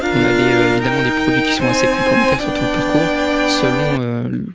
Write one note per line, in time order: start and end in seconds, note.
0.00 0.79 D4
0.00 0.81 F4
0.00 1.58 A#4
0.00 0.80 F5
0.79 1.59 D#4
0.79 2.39 D#4
0.79 1.61 G5
1.58 2.39 C4
1.58 2.37 C5
1.58 2.40 G#5
2.37 3.97 B3
2.37 3.97 D4
2.37 3.97 D5
2.37 3.97 G5